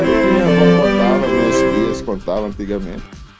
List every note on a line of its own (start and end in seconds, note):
0.00 0.24 A3
0.00 0.80 C4
0.00 0.40 E4
0.00 0.44 C5
0.24 0.43 G3
0.43 0.82 F3
0.43 0.83 A4
0.43 1.21 D5
0.80 1.22 G3
0.80 1.20 B3
0.80 1.02 G4
1.02 1.22 F4
1.21 2.05 C3
1.21 2.05 G3
1.21 2.05 E4
1.21 2.01 C5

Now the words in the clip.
era o que minha avó contava, minhas tias contavam antigamente.